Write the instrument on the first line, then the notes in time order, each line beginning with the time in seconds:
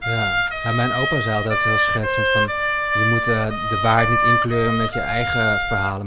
oboe
0.01 F5
0.50 D#5
1.49 D5
2.02 C5
2.47 D5
3.49 D#5
3.97 D5
4.49 D#5
4.92 F5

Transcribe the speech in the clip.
Ja. ja, mijn opa zei altijd heel schetsend van... je moet eh, de waarheid niet inkleuren met je eigen verhalen...